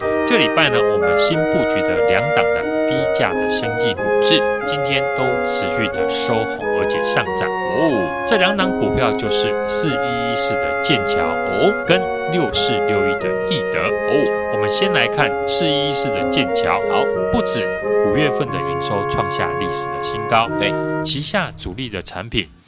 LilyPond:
<<
  \new Staff \with { instrumentName = "trumpet" } { \time 4/4 \tempo 4 = 91 dis''4. f''8 fis''4 f''4 | fis''4 gis''8 fis''8 gis''4 f''4~ | f''4 fis''4 gis''4 ais''4 | gis''4 fis''2 f''4~ |
f''2 fis''4 f''4 | dis''2. f''4~ | f''2 dis''2 | cis''2. ais'4 | }
  \new Staff \with { instrumentName = "horn" } { \time 4/4 ais'4 c''8 d''8 dis''4 d''4 | dis''4 gis'8 ais'8 c''4 cis''4~ | cis''2 b'4 ais'8 c''8 | cis''4 gis'4 c''4 cis''4~ |
cis''1~ | cis''4 c''2 cis''4~ | cis''2. c''4 | gis'2. fis'4 | }
  \new Staff \with { instrumentName = "trombone" } { \time 4/4 g'4 gis'4 ais'2~ | ais'4 dis'4 gis'2~ | gis'4 cis'4 dis'8 f'8 fis'4 | f'4 dis'4 gis'2~ |
gis'2 fis'4 gis'4 | ais'4 gis'2.~ | gis'4 ais'2 gis'8 fis'8 | f'2. dis'4 | }
  \new Staff \with { instrumentName = "tuba" } { \time 4/4 dis'4 gis4 dis'4 ais4 | dis'8 cis'8 c'8 ais8 gis4 cis'4 | b4 ais4 gis4 fis4 | cis'4 c'4 gis4 cis'4~ |
cis'8 gis8 b4 ais4 gis4 | fis4 gis2 cis'4~ | cis'8 c'8 ais8 gis8 fis4 gis4 | cis2. dis4 | }
>>